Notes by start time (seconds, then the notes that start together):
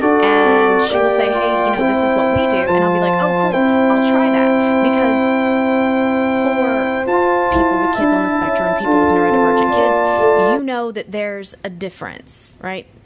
0.00 D4 F#4 A4 D5
0.44 C4
0.88 A#3 G4 D5 G5
1.33 F4
1.78 C4 E4 C5
2.67 F3 F4 A5
3.52 C4 E4 G5
7.06 F4 A5
7.51 E4
7.93 D4 E4 E5
8.42 C#4
8.83 D4 F4 A4
9.29 C4
9.69 A#3 D5
10.19 A3